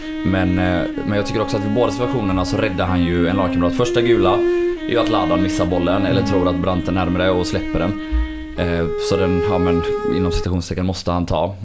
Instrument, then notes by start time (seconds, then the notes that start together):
viola
0.00 D#4
0.94 C#4
2.85 C4
3.84 F4
4.76 D#4
5.69 C#4
6.69 D#4
8.56 G#4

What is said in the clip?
Men, eh, men jag tycker också att vid båda situationerna så räddar han ju en lagkamrat. Första gula är ju att Ladan missar bollen eller Mm. tror att Brandt är närmare och släpper den. Eh, så den, ja men inom citationstecken måste han ta.